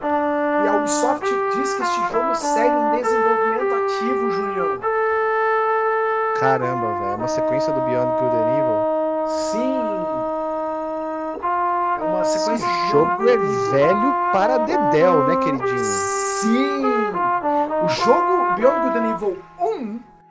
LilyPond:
\new Staff \with { instrumentName = "trombone" } { \time 4/4 \tempo 4 = 100 d'2 g'4 f'8 e'8 | d'4 a'4 g'2 | a'2. f'4 | dis'1~ |
dis'2. f'4 | dis'4 f'4 g'4 f'4 | dis'8 d'8 c'4 g'2 | gis'8 f'8 d'8 dis'8 f'4 e'4 | }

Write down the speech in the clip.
E a Ubisoft diz que este jogo segue em desenvolvimento ativo, Julião. Caramba, velho. É uma sequência do Beyond Good and Evil. Sim. É uma sequência Esse de jogo Beyond é Good Evil. velho para Dedel, né, queridinho? Sim! O jogo Beyond Good and Evil 1